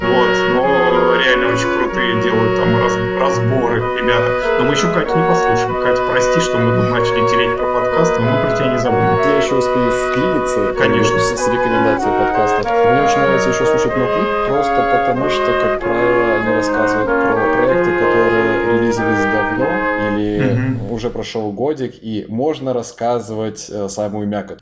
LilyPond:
<<
  \new Staff \with { instrumentName = "flute" } { \time 4/4 \tempo 4 = 95 cis''1~ | cis''2 dis''4 e''4 | fis''4 dis''2 cis''4 | dis''4 e''4 fis''8 e''8 dis''4~ |
dis''4 cis''4 gis''4 fis''4 | f''4 dis''2 f''4 | dis''4 cis''4 c''4 cis''4 | c''4 ais'2 c''4 | }
  \new Staff \with { instrumentName = "oboe" } { \time 4/4 ais'4 gis'8 ais'8 b'4 ais'4~ | ais'2 b'2 | cis''4 b'2 cis''4 | b'2 cis''4 b'4~ |
b'4 cis''4 b'4 ais'8 c''8 | cis''2 c''4 cis''4 | c''4 gis'4. fis'8 f'8 g'8 | gis'2 g'4 gis'4 | }
  \new Staff \with { instrumentName = "clarinet" } { \time 4/4 fis'4 gis'4 fis'8 f'8 fis'4~ | fis'2. gis'4 | fis'1~ | fis'4 gis'4 fis'2~ |
fis'2~ fis'8 f'8 fis'8 gis'8 | ais'2 gis'2 | fis'4 f'4 dis'4 cis'8 dis'8 | f'2 dis'2 | }
  \new Staff \with { instrumentName = "bassoon" } { \time 4/4 fis4 f4 cis4 fis4~ | fis2 b4 ais8 gis8 | ais4 b2 ais4 | b8 ais8 gis4 ais4 b4~ |
b4 ais4 b8 cis'8 dis'4 | ais8 gis8 fis8 dis8 gis4 cis4 | gis4 cis4 gis4 ais4 | f8 dis8 cis8 ais,8 dis4 gis,4 | }
>>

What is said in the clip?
Вот, но реально очень крутые делают там раз, разборы, ребята. Но мы еще Катю не послушали. Катя, прости, что мы тут начали тереть про подкаст, но мы про тебя не забыли. Я еще успею вклиниться. Конечно. С, с рекомендацией подкастов. Мне очень нравится еще слушать ноклип. Про просто потому, что, как правило, они рассказывают про проекты, которые релизились давно или mm-hmm. уже прошел годик, и можно рассказывать э, самую мякоть.